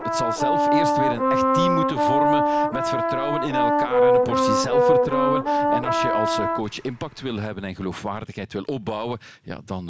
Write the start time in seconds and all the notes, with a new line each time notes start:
0.00 E4
0.38 D4
1.17 C4
1.94 D4
2.72 E4
3.51 D4
3.89 B3
4.29 C4
4.68 B3
5.08 C4
5.43 D4
5.85 E4